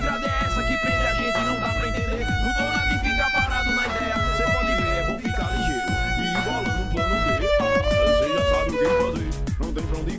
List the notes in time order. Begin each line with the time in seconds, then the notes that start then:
0.00 E5
2.20 F#5
3.03 G5
3.50 F#5
3.89 E5
5.23 F#5
6.96 E5
7.41 D5
7.61 C#5
7.83 D5
8.26 C#5
8.72 B4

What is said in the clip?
grade é essa que prende a gente? Não dá pra entender. Não tô nada de ficar parado na ideia. Cê pode ver, é bom ficar ligeiro e ir bolando um plano B. Você já sabe o que fazer, não tem pra onde